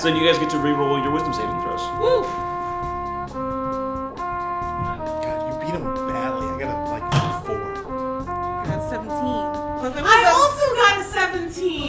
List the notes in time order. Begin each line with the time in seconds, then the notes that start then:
0.00 F4
3.32 C4
4.18 F4
4.97 D#4
5.82 C4
6.61 D4
7.00 F4
7.44 G4
7.87 C4
8.26 F4
8.66 D#4
9.05 D4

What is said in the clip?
So then you guys get to re-roll your wisdom saving throws. Woo! Beat him badly. I got a like four. I got 17. Plus my I wisdom. also got a Plus 17.